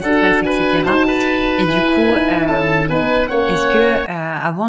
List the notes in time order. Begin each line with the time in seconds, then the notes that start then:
0.00 D4 F#4 A4 F#5
0.43 B4 G#5
0.83 D#4 C5 A5
1.07 B4
1.66 E4 G#5
2.08 D#4
2.46 C#4 A4 A5
2.88 B3 D#4 B4 G#5
3.26 A#3 C#4 C#5 F#5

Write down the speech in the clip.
stress, etc. Et du coup, euh, est-ce que, euh, avant